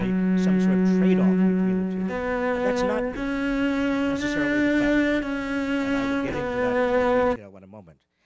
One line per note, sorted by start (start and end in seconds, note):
0.00 2.08 F#3
2.08 3.13 B3
3.16 4.20 C#4
4.20 5.22 D4
5.22 6.28 C#4
6.33 7.36 B3